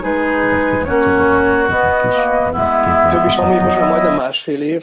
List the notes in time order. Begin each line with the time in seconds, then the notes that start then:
0.00 G#3 D#4 G#4 B4
0.84 A#3 C#4 F#4 C#5
1.67 B3 D#5
2.13 A#3
2.51 G#3 B3 E4 E5
3.36 F#3 D#4 D#5
3.79 E4